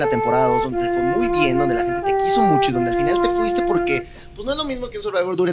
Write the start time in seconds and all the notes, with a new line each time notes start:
0.00 A4
0.70 F4
2.03 G4
2.70 F4